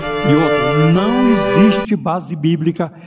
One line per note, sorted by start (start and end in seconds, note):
0.00 0.93 D3
0.00 0.94 A4
0.00 0.92 D5
0.00 0.93 F5
0.93 1.85 G3
0.93 1.85 G4
0.93 1.85 B4
0.93 1.85 D5